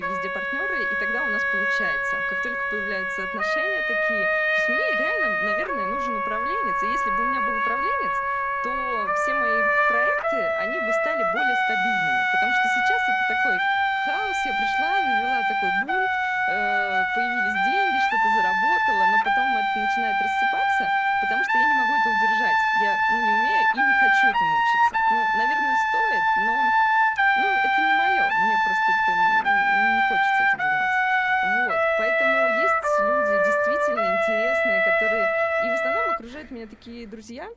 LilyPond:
\new Staff \with { instrumentName = "trumpet" } { \time 4/4 \tempo 4 = 53 cis''2. dis''4~ | dis''4 cis''2. | d''4 e''4 fis''2 | g''2 fis''4. g''8 |
a''4 g''2 a''4~ | a''4 g''8 ais''8 a''2 | g''4 a''4 g''4 fis''4 | e''4 d''4 e''2 | }